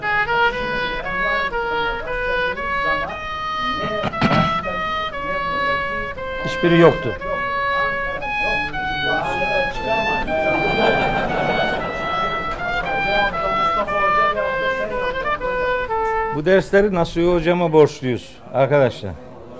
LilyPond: \new Staff \with { instrumentName = "oboe" } { \time 4/4 \tempo 4 = 117 gis'8 ais'8 b'4 cis''4 ais'4 | b'4 cis''4 dis''2 | e''4 dis''4 cis''2 | c''2 cis''2 |
gis''4 fis''4 gis''4 a''4 | g''2 fis''4 e''4~ | e''8 f''8 g''4 e''4 d''4 | c''4 b'8 c''16 d''16 b'4 a'4 | }